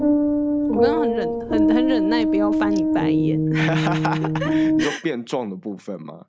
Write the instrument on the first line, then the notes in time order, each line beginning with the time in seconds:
tuba
0.00 D4
0.75 A#3
1.50 D#4
2.97 D#3
4.44 D#4